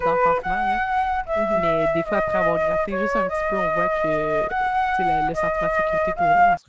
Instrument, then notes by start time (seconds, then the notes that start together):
flute
0.00 B4
0.42 F#5
1.25 E5
2.05 D#5
2.90 C#5
3.29 D#5
4.49 F#5
5.33 D#5
6.16 F5